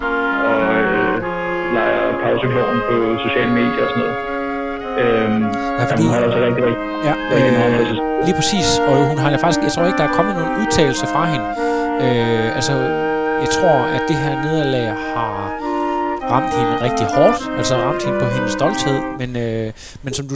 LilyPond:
<<
  \new Staff \with { instrumentName = "flute" } { \time 4/4 \tempo 4 = 100 ais'4. c''8 cis''2 | dis''4 f''2. | fis''4 f''4 dis''2 | gis''4~ gis''16 g''4 f''4 g''8.~ |
g''2~ g''16 f''4.~ f''16~ | f''16 g''2.~ g''8.~ | g''4. gis''8 ais''4 g''4 | f''4 dis''4 d''8 c''4. | }
  \new Staff \with { instrumentName = "oboe" } { \time 4/4 f'4 fis'4 gis'2 | c''4 cis''2. | dis''4 cis''4 ais'4 c''4~ | c''4~ c''16 ais'2~ ais'8.~ |
ais'16 d''4 g'4 c''4 ais'8.~ | ais'1~ | ais'2. dis''4~ | dis''8 d''8 c''4 b'4 g'4 | }
  \new Staff \with { instrumentName = "clarinet" } { \time 4/4 cis'4. dis'8 f'2 | gis'1~ | gis'2 fis'4 dis'4~ | dis'2~ dis'16 d'4 dis'8.~ |
dis'16 d'4 dis'2 d'8.~ | d'16 dis'2.~ dis'8.~ | dis'2 f'4 dis'8 d'8 | c'8 d'8 dis'8 f'4 dis'4. | }
  \new Staff \with { instrumentName = "bassoon" } { \time 4/4 ais8 gis8 fis4 f4 cis4 | gis4 cis2 cis'4 | c'4 cis'4 fis4 gis4~ | gis4~ gis16 dis4 ais4 dis'8 d'16~ |
d'16 c'8 b8 c'8 ais8 gis4 ais8.~ | ais16 dis2.~ dis8.~ | dis4 dis'4 d'4 c'8 ais8 | a8 b8 c'4 g4 c4 | }
>>